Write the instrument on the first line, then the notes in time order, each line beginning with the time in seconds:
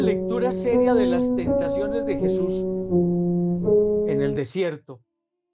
tuba
0.00 F#3
0.71 B3
1.46 C#4
2.19 F#3
2.89 F3
3.64 G#3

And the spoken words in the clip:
lectura seria de las tentaciones de Jesús en el desierto